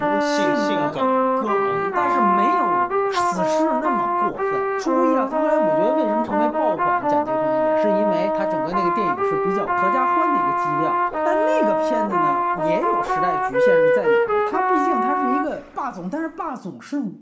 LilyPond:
\new Staff \with { instrumentName = "trombone" } { \time 4/4 \tempo 4 = 124 d'2 c'4 g'4 | f'2 g'8 f'8 dis'4 | f'4 g'4 c'4 dis'4~ | dis'4 d'8 dis'8 f'8 d'8 dis'4~ |
dis'2 f'4 g'4 | f'2. dis'4~ | dis'4 f'4 dis'8 f'8 fis'4 | b'4 ais'8 gis'8 fis'2 | }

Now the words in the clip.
性性梗梗，但是没有死侍那么过分。出乎意料，他后来我觉得为什么成为爆款？假结婚也是因为它整个那个电影是比较合家欢的一个基调，但那个片子呢也有时代局限是在哪儿？它毕竟它是一个霸总，但是霸总是